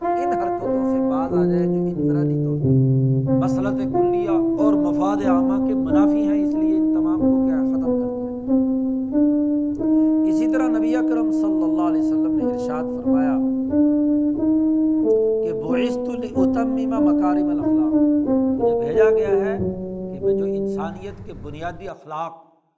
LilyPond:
\new Staff \with { instrumentName = "tuba" } { \time 4/4 \tempo 4 = 92 f'4 c'4 f4 d4 | c4 c'4 f'8 e'8 d'4 | c'4 d'4 dis'4 c'4 | b4 c'4 d'4 dis'4~ |
dis'2. b4 | c'4 d'4 dis'4 a4 | b4 c'4 d'4 dis'8 d'8 | c'8 ais8 a8 g8 fis4 g4 | }